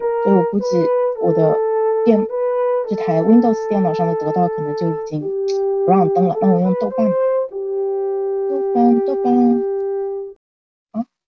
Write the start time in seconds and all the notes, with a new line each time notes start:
0.00 A#4
0.59 B4
1.15 A4
2.29 B4
2.84 A4
5.20 G4
6.33 A4
6.63 B4
6.90 C5
7.51 G4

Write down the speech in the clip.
所以我估计我的电 这台 Windows 电脑上的得到可能就已经 不让登了。那我用豆瓣吧，豆瓣豆瓣啊，